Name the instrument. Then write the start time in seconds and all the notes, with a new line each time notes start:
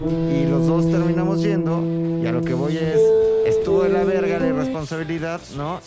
tuba
0.00 E3
2.89 A3
3.65 G3
4.38 C4